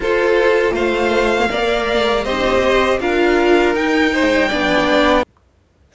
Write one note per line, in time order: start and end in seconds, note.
0.00 0.73 F4
0.00 1.49 F4
0.00 0.73 A4
0.00 0.75 C5
0.73 1.48 A3
0.73 1.48 C5
0.73 2.25 F5
1.49 2.25 A#3
1.49 2.24 A#4
1.49 2.24 D5
2.24 3.00 C4
2.24 3.00 G4
2.24 2.99 C5
2.24 3.00 D#5
3.00 3.74 D4
3.00 3.74 F4
3.00 4.13 A#4
3.00 3.75 F5
3.74 4.49 D#4
3.74 5.23 G5
4.13 4.48 C5
4.48 5.23 B3
4.48 5.23 D4
4.48 5.23 D5